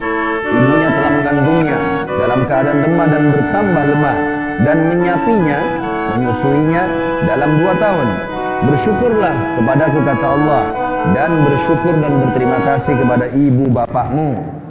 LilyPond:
<<
  \new Staff \with { instrumentName = "flute" } { \time 4/4 \tempo 4 = 145 cis''4 d''4 e''4 fis''4~ | fis''4 d''4 e''4 fis''4~ | fis''2.~ fis''8 g''8 | a''4 gis''4 fis''2 |
gis''1 | fis''2 gis''2~ | gis''4 fis''2 gis''4~ | gis''4 fis''2. | }
  \new Staff \with { instrumentName = "oboe" } { \time 4/4 a'2.~ a'8 b'8 | cis''4 b'4 a'2~ | a'1~ | a'4 b'4 cis''4 b'4~ |
b'1~ | b'1 | cis''2 b'2~ | b'2 cis''4 b'4 | }
  \new Staff \with { instrumentName = "clarinet" } { \time 4/4 e'4 fis'4 e'4 d'4 | cis'4 fis'4 e'4 d'4~ | d'1 | e'4 d'8 e'4. dis'4 |
e'1 | fis'2 e'2~ | e'2 dis'4 e'4~ | e'4 dis'4 cis'4 dis'4 | }
  \new Staff \with { instrumentName = "bassoon" } { \time 4/4 a4 d'4 cis'4 d'4 | ais4 b4 cis'4 d'4~ | d'4 d2 d'4 | cis'4 b4 a4 b4 |
e2. e'4 | dis'2 e'4~ e'16 dis'8. | cis'8 b8 a4 b8 a8 gis8 fis8 | e4 b4 ais4 b4 | }
>>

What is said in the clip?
Ibunya telah mengandungnya dalam keadaan lemah dan bertambah lemah dan menyapinya, menyusuinya dalam dua tahun. Bersyukurlah kepadaku kata Allah dan bersyukur dan berterima kasih kepada ibu bapakmu.